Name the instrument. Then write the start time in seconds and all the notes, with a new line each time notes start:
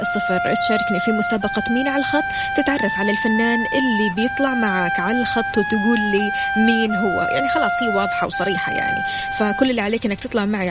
clarinet
0.00 F5
1.39 G5
2.76 A5
4.15 G5
5.53 G#5
6.18 G5
6.88 F5
8.31 G5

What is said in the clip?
صفر. تشاركني في مسابقة مين على الخط. تتعرف على الفنان اللي بيطلع معك على الخط وتقول لي مين هو. يعني خلاص هي واضحة وصريحة يعني. فكل اللي عليك أنك تطلع معي